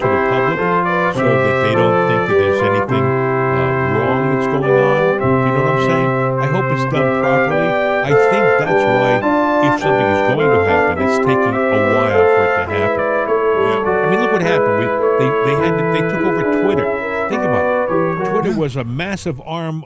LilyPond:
<<
  \new Staff \with { instrumentName = "trumpet" } { \time 4/4 \tempo 4 = 104 c''4. d''8 e''4 d''4~ | d''4 c''2. | d''4 e''2 c''4 | e''8 f''8 g''4 f''4 g''4 |
a''4 g''4 f''4 e''8 d''8 | e''4 f''4 e''8 d''8 cis''4 | d''4 b'4 cis''4 b'4~ | b'4 e''4 d''4 cis''4 | }
  \new Staff \with { instrumentName = "horn" } { \time 4/4 g'4 a'8 b'8 c''2 | b'4 g'2.~ | g'1 | c''4 d''4 c''4 b'4 |
d''4 b'4 a'4 g'4 | c''2 b'4 a'4~ | a'4 b'4. a'4. | gis'4. ais'8 b'4. ais'8 | }
  \new Staff \with { instrumentName = "trombone" } { \time 4/4 e'4 f'4 g'4 a'4 | g'8 f'8 e'2. | b4 c'2. | g'2 a'4 d'4 |
f'4 d'4 c'8 d'8 e'8 f'8 | g'4 a'4 e'2 | fis'4 e'2.~ | e'2 fis'4 g'8 fis'8 | }
  \new Staff \with { instrumentName = "tuba" } { \time 4/4 c'4 f4 c4 f4 | g4 c2 c'4 | g4 c2. | c'4 b4 a4 g4 |
d'4 g4 a8 b8 c'4~ | c'8 b8 a4 gis4 a8 g8 | fis4 gis4 a4 e4 | e'8 d'8 cis'4 b4 e8 fis8 | }
>>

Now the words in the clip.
to the public so that they don't think that there's anything uh, wrong that's going on. Do you know what I'm saying? I hope it's done properly. I think that's why, if something is going to happen, it's taking a while for it to happen. Yeah. I mean, look what happened. We they they had to, they took over Twitter. Think about it. Twitter was a massive arm